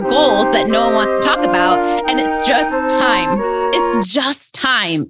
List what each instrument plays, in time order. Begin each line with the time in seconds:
0.00 bassoon C3, clarinet D#4, flute G4 C5
0.66 bassoon C4, clarinet G4, flute C5 D#5
1.34 bassoon D4, clarinet F4, flute F5
1.69 flute A#4
2.01 clarinet D#4, bassoon D#4, flute G5
2.69 bassoon C4, flute C5 A5
3.36 bassoon A#3, clarinet F#4, flute C#5 A#5
3.71 clarinet F4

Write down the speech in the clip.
goals that no one wants to talk about. And it's just time. It's just time.